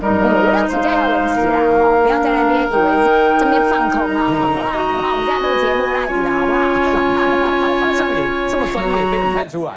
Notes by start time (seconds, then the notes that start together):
0.00 G3 D#4 A#4 D#5
0.68 G#3 C5 F5
1.36 A#3 A#4
2.06 D4
2.69 D#3 D#4 G5
4.05 D#4 A#5
4.71 F#4 D#5
5.39 B3 G#5
6.07 C#4 F4 C#5
8.75 F#3 F#4 A#5